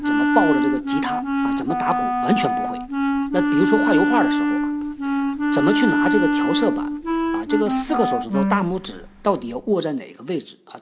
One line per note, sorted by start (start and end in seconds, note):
0.00 0.83 D4
0.83 1.03 C#4
1.03 1.22 B3
1.22 1.63 C#4
1.65 2.88 B3
2.88 3.29 C#4
3.29 4.95 D4
4.97 5.36 C#4
5.36 7.02 D4
7.02 7.43 E4
7.45 7.63 D4
7.63 7.83 C4
7.86 8.26 B3
8.26 8.67 G3